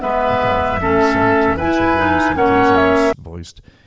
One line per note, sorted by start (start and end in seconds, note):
0.00 0.80 G#3
0.00 0.78 B3
0.00 0.79 B4
0.00 1.57 E5
0.81 1.56 A3
0.81 1.58 C#4
0.81 1.56 A4
1.56 2.34 E4
1.56 1.97 E4
1.56 2.34 B4
1.56 2.36 G#5
1.97 2.35 D#4
2.35 3.13 A#3
2.35 3.13 C#4
2.35 3.13 C#5
2.35 2.75 F#5
2.75 3.13 E5